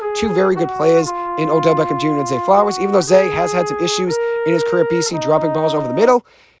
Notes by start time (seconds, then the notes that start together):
0.00 G#4
0.55 F#4
1.05 F4
2.55 F#4
3.06 G#4
4.07 A#4
5.12 D#4